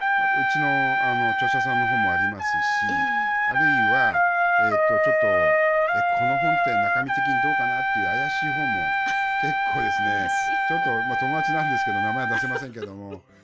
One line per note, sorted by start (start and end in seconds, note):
0.00 2.35 G5
2.38 3.53 G#5
3.53 4.12 G5
4.13 4.71 F5
4.71 5.88 D#5
5.88 7.05 F5
7.06 12.65 G5